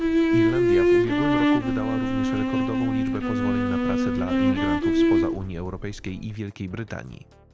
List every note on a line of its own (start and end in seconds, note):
0.00 0.53 E4
0.53 1.06 F4
1.08 1.61 D4
1.61 3.20 C4
3.21 4.27 B3
4.27 4.53 C4
4.55 4.82 D4
4.82 5.35 E4